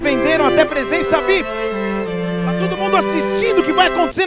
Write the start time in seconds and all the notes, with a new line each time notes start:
0.00 C3 E4 G4 C5
0.33 F4 D5
0.68 C4 G4 C5 E5
1.04 B3
1.37 A3 A4
1.71 G3
2.05 F3 D5
2.74 G3 G4 B4
3.43 C4 C5 E5